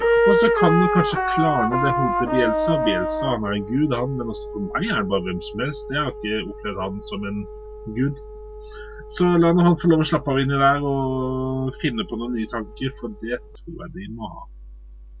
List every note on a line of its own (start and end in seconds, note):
0.00 0.56 A#4
0.56 1.13 G#4
1.15 1.71 F#4
1.71 2.26 F4
2.26 3.38 D#4
3.38 13.55 G#4